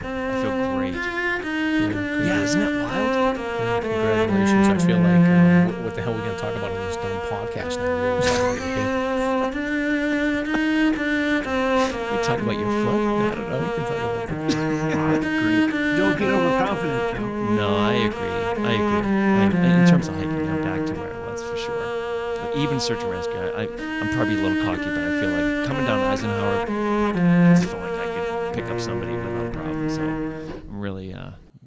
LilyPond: \new Staff \with { instrumentName = "cello" } { \time 4/4 \tempo 4 = 63 c'4 f'8 dis'8 d'4 c'8 ais8 | a8 g8 f4 ais2 | b4 c'4 d'4 dis'8 d'8 | c'8 ais8 gis4 ais4 dis4 |
dis'8 d'8 c'8 ais8 gis4 ais8 gis8 | g8 f8 dis4 ais2~ | ais4 dis'4 d'4 c'8 ais8 | gis8 f8 ais4 ais,4 dis4 | }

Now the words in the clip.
I feel great. yeah. Yeah, isn't that wild? Yeah, congratulations. I feel like um, what, what the hell are we going to talk about on this dumb podcast now? We always talk about your hip. We talk about your foot? I don't know. We can talk about the foot. Wow, that's great. Don't get overconfident though. No, I agree. I agree. I in terms of hiking, I'm back to where I was for sure. But even search and rescue, I, I I'm probably a little cocky, but I feel like coming down Eisenhower, I just feel like I could pick up somebody without a problem. So I'm really uh,